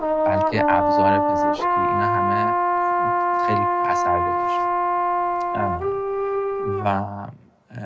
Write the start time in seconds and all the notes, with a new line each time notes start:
0.00 D#4
0.53 D4
1.60 F4
5.80 G4